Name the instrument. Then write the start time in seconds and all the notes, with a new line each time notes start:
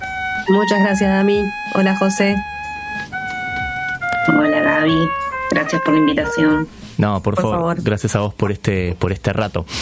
trumpet
0.00 F#5
0.45 A#5
0.86 G#5
3.11 F#5
4.00 F5
4.42 D#5
4.86 C#5
5.31 C5
5.53 C#5
5.65 D#5
5.72 C5
6.22 A#4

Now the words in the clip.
Muchas gracias, Dami. Hola, José. Hola, Gaby. Gracias por la invitación. No, por, favor, gracias a vos por este, por este rato.